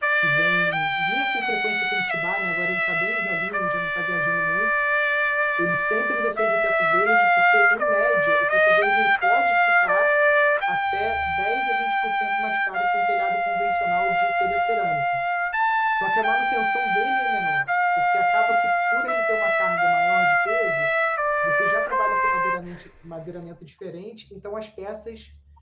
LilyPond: \new Staff \with { instrumentName = "trumpet" } { \time 4/4 \tempo 4 = 85 d''4 g''4 fis''4 e''4~ | e''4 d''2.~ | d''4 e''4 f''4 d''4 | dis''8 g''8 f''4 d''4 g''4~ |
g''2 f''2~ | f''2 a''4 g''4~ | g''4 f''2 e''4 | f''4 e''4 d''4 c''4 | }